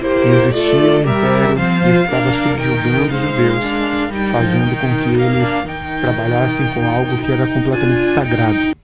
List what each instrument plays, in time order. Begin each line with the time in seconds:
0.00 cello A#3, viola E4, violin G4 C5
0.50 cello A3, viola F4, violin A4 D5
1.03 cello G3, viola G4, violin A#4 E5
1.54 cello F3, viola C4, violin C5 F5
1.81 viola F4
2.06 cello A#3, viola D4, violin A#4
2.56 cello D#3, viola D#4, violin G5
3.09 cello G#3, violin C5 F5
3.61 viola D4, violin A#4
4.09 cello G3, viola D#4, violin G5
4.40 cello F3
4.62 cello D#3
5.15 cello A#3, violin F5
5.38 viola D4
5.64 cello D#3, viola D#4, violin G5
7.21 cello D#4
7.71 cello D4, viola F4, violin G#5
8.22 viola D#4, cello D#4, violin G5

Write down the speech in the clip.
que existia um império que estava subjugando os judeus, fazendo com que eles trabalhassem com algo que era completamente sagrado